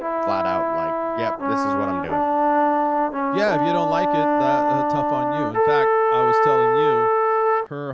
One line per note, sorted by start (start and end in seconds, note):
0.00 1.38 E4
1.38 2.08 C#4
2.10 3.11 D4
3.11 3.46 C#4
3.49 5.54 D4
5.54 7.63 A4